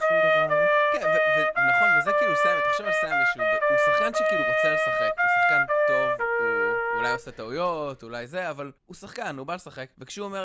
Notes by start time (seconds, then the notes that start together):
0.00 D#5
0.48 D5
1.02 D#5
1.55 F5
2.05 D5
2.83 D#5
3.10 F5
3.38 D#5
3.60 D5
4.13 D#5
5.17 F5
5.68 D5
6.19 A#4